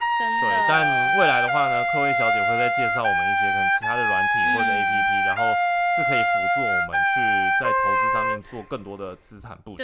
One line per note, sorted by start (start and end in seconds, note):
0.00 0.73 A#5
0.73 1.48 G5
1.48 3.01 F5
3.03 3.80 G5
3.81 4.58 G#5
4.58 5.35 G5
5.35 6.89 F5
6.92 7.63 G5
7.63 8.40 C5